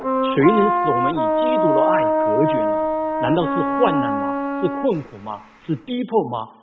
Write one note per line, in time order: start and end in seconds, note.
0.00 0.38 C4
0.42 1.14 F4
1.14 3.39 D#4
3.39 4.91 C#4